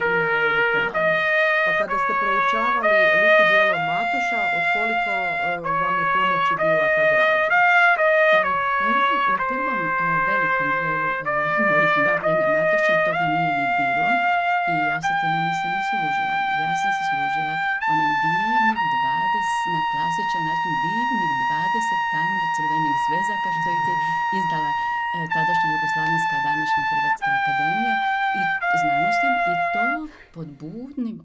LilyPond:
\new Staff \with { instrumentName = "trumpet" } { \time 4/4 \tempo 4 = 64 ais'4 dis''4 cis''4 dis''4 | f''2 cis''4 dis''4 | f''8 dis''8 cis''4 c''2 | d''4 dis''4 f''2 |
g''2. a''4 | ais''1~ | ais''2. a''4~ | a''4 g''4. f''4. | }